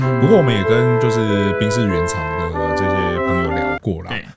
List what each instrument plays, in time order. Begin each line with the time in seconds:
0.00 tuba C4, trombone E4, horn G4, trumpet C5
0.61 tuba A3, horn A4
1.25 tuba G#3, horn B4, trumpet B4
1.88 tuba A3, horn A4, trumpet C5
2.52 tuba B3, trombone D4, horn G4, trumpet D5
3.13 tuba C4, trombone C4, trumpet E5
3.46 trombone D4, trumpet F5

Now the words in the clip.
不过我们也跟就是冰室原厂的这些朋友聊过啦。